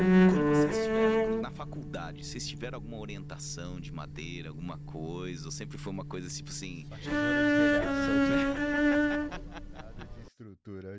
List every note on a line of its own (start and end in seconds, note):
0.00 0.33 F#3
0.33 0.69 D3
0.70 1.41 A3
1.41 7.10 D3
7.10 7.82 D4
7.84 8.55 C#4
8.56 9.28 D4